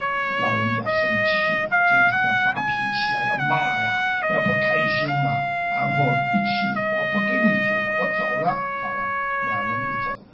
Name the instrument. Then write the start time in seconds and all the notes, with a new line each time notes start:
trumpet
0.00 C#5
0.85 D#5
1.71 F5
2.11 F#5
2.55 G#5
3.38 F#5
4.22 D#5
5.07 F5
6.75 D#5
8.47 C#5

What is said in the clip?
老人家生气了，经常要发脾气啊，要骂呀，要不开心啊，然后一气，我不跟你住了，我走了，好了，两人一走